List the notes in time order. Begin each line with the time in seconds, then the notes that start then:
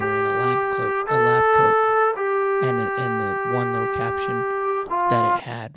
0.00 G4
1.06 A4
2.16 G4
4.89 F4